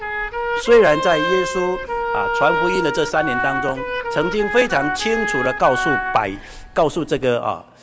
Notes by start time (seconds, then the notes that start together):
0.00 G#4
0.32 A#4
0.64 C5
1.88 A#4
3.12 F#4
3.75 B4
4.03 A#4
4.38 G#4
4.69 F#4
4.98 G#4
5.62 F#4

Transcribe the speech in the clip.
虽然在耶稣啊传福音的这三年当中，曾经非常清楚地告诉百，告诉这个啊